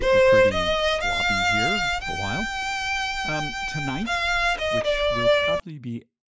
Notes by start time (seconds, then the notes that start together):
0.01 C5
0.51 D#5
1.01 F5
2.01 G5
4.06 F5
4.58 D#5
4.84 D5